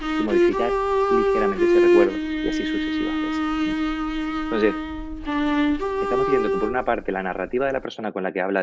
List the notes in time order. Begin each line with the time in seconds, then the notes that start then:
0.00 D#4
0.30 F4
0.51 G4
1.58 F4
2.08 D#4
5.26 D4
5.79 G4